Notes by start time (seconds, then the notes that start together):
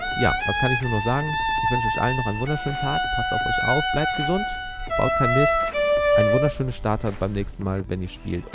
0.00 F#5
0.41 G#5
0.83 A5
2.46 F#5
4.89 E5
5.73 D5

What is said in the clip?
ja, was kann ich nur noch sagen? Ich wünsche euch allen noch einen wunderschönen Tag. Passt auf euch auf, bleibt gesund, baut kein Mist. Ein wunderschönes Starter beim nächsten Mal, wenn ihr spielt.